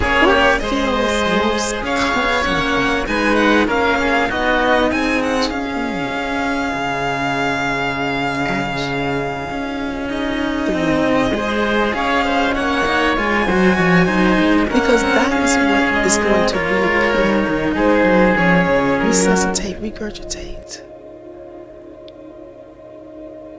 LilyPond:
<<
  \new Staff \with { instrumentName = "violin" } { \time 4/4 \tempo 4 = 98 cis''4 dis''2 f''4 | fis''4 gis''8 fis''8 f''4 dis''4 | gis''8 fis''8 f''2.~ | f''1~ |
f''8 dis''2. f''8~ | f''8 fis''4 gis''2~ gis''8 | fis''4 f''4 dis''4 cis''4~ | cis''4 c''4 cis''4 ais'4 | }
  \new Staff \with { instrumentName = "oboe" } { \time 4/4 gis'8 g'8 c''2 cis''4~ | cis''4 b'4 ais'8 gis'8 fis'4 | gis'1~ | gis'1~ |
gis'2~ gis'8 c''4 cis''8 | c''8 cis''4. c''8 cis''8 c''4 | ais'4 gis'2 ais'4~ | ais'4 gis'2~ gis'8 fis'8 | }
  \new Staff \with { instrumentName = "cello" } { \time 4/4 cis'4 gis'2. | cis'4 dis'4 cis'4 dis'4~ | dis'4 cis'2.~ | cis'1~ |
cis'8 dis'2 gis'4.~ | gis'8 cis'8 dis'8 f'8 fis'4 dis'4 | cis'2~ cis'8 c'8 f'4 | dis'2 cis'2 | }
  \new Staff \with { instrumentName = "cello" } { \time 4/4 ais4 gis2 cis'8 b8 | ais4 gis4 ais4 b4 | c'4 cis'2 cis4~ | cis2.~ cis8 cis'8~ |
cis'4. c'4 gis4 cis'8~ | cis'8 ais4 gis8 fis8 f8 fis8 gis8 | ais8 c'8 cis'4 gis4 ais8 gis8 | g8 dis8 gis8 fis8 f8 cis8 fis4 | }
>>